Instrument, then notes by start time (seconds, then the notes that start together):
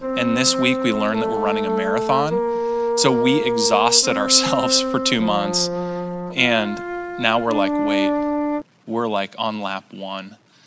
bassoon
0.00 C4
1.11 A3
2.28 A#3
4.01 C4
5.18 F3
6.35 F4
7.47 D4